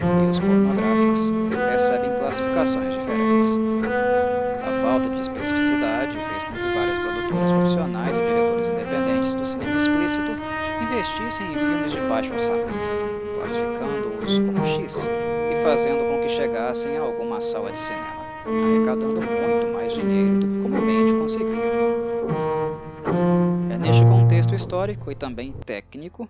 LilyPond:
\new Staff \with { instrumentName = "double bass" } { \time 4/4 \tempo 4 = 78 f8 g8 a4 b4 c'4 | a4 b4 c'4 d'4 | dis'8 f'4 f4 ais4 c'8~ | c'8 d'4 dis'4. d'8 c'8 |
ais8 gis4 ais8 gis8 g8 dis8 ais8~ | ais2. dis'4 | a4 ais4 g4 a4 | ais4 dis4 f4 ais,4 | }